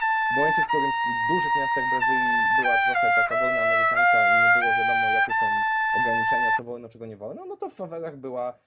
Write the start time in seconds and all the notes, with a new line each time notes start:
0.00 A5
0.68 A#5
2.00 A5
2.64 G5
2.95 F5
3.30 E5
3.95 F5
4.61 G5
5.29 A5